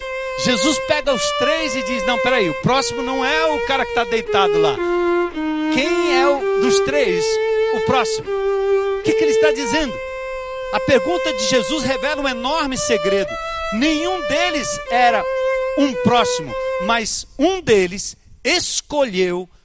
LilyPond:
\new Staff \with { instrumentName = "violin" } { \time 4/4 \tempo 4 = 113 c''2 d''4 c''4~ | c''4 ais'2. | gis'4 f'4 dis'4 f'4 | g'4 a'2~ a'8 g'8~ |
g'4 a'4 ais'8 c''4.~ | c''1 | d''4 e''4 d''2 | c''2 b'4 c''4 | }